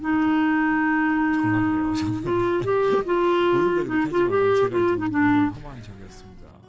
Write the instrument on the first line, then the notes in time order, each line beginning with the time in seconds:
clarinet
0.00 D#4
2.23 F4
2.63 G4
3.05 F4
3.85 D#4
4.10 F4
4.29 G4
4.71 F4
4.97 D#4
5.10 D4